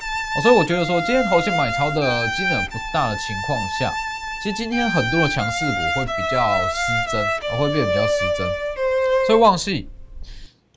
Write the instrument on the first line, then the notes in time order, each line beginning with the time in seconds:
violin
0.00 A5
0.69 F5
2.00 G5
2.71 A5
4.71 G5
5.38 F5
6.07 E5
6.74 F5
7.06 E5
7.41 D5
8.75 C5